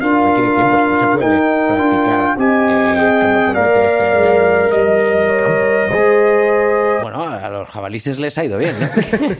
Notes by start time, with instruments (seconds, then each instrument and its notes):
0.00 tuba D4, trombone F4, horn A#4, trumpet F5
1.19 trombone D#4, tuba D#4, trumpet G5
1.76 tuba D4, trombone F4
2.37 tuba C4, trombone G4, horn D#5, trumpet G#5
2.96 trombone G#4, trumpet G5
3.53 tuba A#3, trombone A#4, horn D5, trumpet F5
4.12 tuba G#3
4.70 tuba G3, horn D#5, trumpet D#5
5.28 horn C#5
5.88 tuba G#3, trombone G#4, horn C5